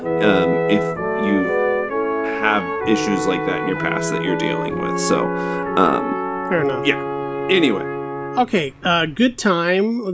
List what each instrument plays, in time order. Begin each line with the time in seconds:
0.00 tuba E3, trombone B3, horn G#4, trumpet E5
0.96 tuba F#3, trombone A3, horn F#4, trumpet D5
1.43 tuba G#3, trombone B3
1.87 tuba A3, trombone C#4, horn E4, trumpet C#5
2.36 horn A4
2.79 tuba D#3, trombone F#4, trumpet B4
3.76 tuba E3, trombone E4, horn G#4
4.25 trombone D4
4.69 tuba F3, trombone C#4, trumpet C#5
5.17 trumpet B4
5.64 tuba F#3, trumpet A4
6.09 horn F#4
6.57 tuba C#3, horn F4, trumpet G#4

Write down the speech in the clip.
um if you have issues like that in your past that you're dealing with so um Fair enough. Yeah. anyway Okay, uh, Good Time.